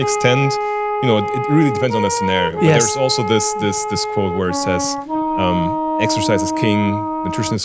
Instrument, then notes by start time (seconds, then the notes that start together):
saxophone
0.00 G#4
1.88 A#4
2.52 G#4
4.43 C#4
5.05 D#4